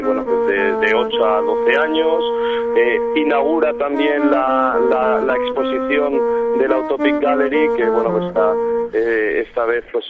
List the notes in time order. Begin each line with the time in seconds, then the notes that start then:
0.00 C4
0.24 A#3
0.55 A3
1.10 A#3
3.92 D#4
4.15 D4
4.45 C4
4.71 A#3
4.98 A3
5.26 B3
5.56 C4
6.11 A#3
6.65 D#4
6.97 D4
7.22 C4
7.52 A#3
7.79 A3
8.05 F3
8.33 A#3